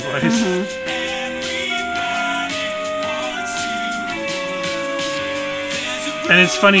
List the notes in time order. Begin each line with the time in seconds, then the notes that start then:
0.00 C5
1.68 F5
2.49 D#5
3.33 F5
4.16 C#5
5.83 D#5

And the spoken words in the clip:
voice. Mm-hmm. And it's funny